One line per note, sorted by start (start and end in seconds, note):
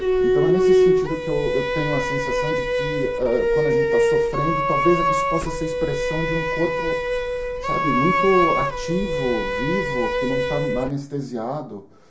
0.00 1.05 F#4
1.05 3.23 B4
3.25 4.32 A#4
4.32 5.41 C#5
5.44 7.63 B4
7.63 8.70 C#5
8.70 10.88 B4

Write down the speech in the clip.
Então é nesse sentido que eu, eu tenho a sensação de que uh, quando a gente está sofrendo, talvez isso possa ser expressão de um corpo, sabe, muito ativo, vivo, que não está anestesiado,